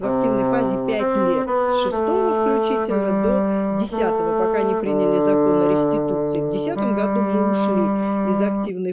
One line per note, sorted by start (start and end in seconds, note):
0.02 0.98 C3
0.98 1.46 C4
1.46 1.91 B3
1.91 2.88 A3
2.88 3.84 G3
3.91 4.83 A3
4.83 6.75 D3
6.75 8.68 G3